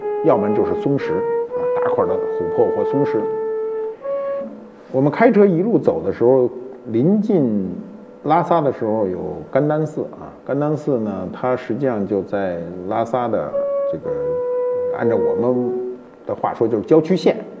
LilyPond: \new Staff \with { instrumentName = "horn" } { \time 4/4 \tempo 4 = 120 gis'2 ais'4 b'4 | a'1 | cis''4 b'2.~ | b'1~ |
b'1~ | b'1~ | b'2. cis''4 | b'2 ais'4 fis'4 | }